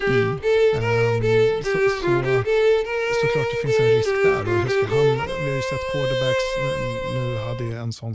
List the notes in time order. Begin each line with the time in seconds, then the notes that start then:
0.00 G4
0.42 A4
0.80 A#4
1.21 A4
1.64 G4
2.02 F4
2.24 G4
2.45 A4
2.84 A#4
3.65 A4
4.04 G4
4.45 F4
4.67 G4
4.89 A4
5.16 A#4
5.26 C5